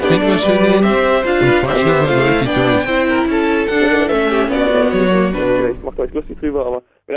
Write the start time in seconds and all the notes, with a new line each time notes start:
0.00 B3 D4 G4 D5
0.20 A3 A4
0.41 G3 G4 B4
0.82 C4 C5 E5
1.24 D4 F4 F5
1.43 B4
1.64 C4 G4 C5 E5
1.86 B3
2.06 A3 F4 F5
2.23 E4
2.44 B3 D4 D5 G5
2.85 C4 E4 C5
3.07 A#4
3.26 C#4 A4 A5
3.67 D4 F#5
3.73 D4
4.08 A3 C#4 E5
4.28 G4
4.48 B3 F#4 D5
4.71 B3
4.90 F#3 C#5
5.11 A#3
5.32 B2 D4 B4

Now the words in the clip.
trinken wir schön ihn. Und quatschen Ja, es nicht- mal so richtig durch. Nee, wenn du, ja, naja, gut, ist jetzt vielleicht, macht euch lustig drüber, aber wenn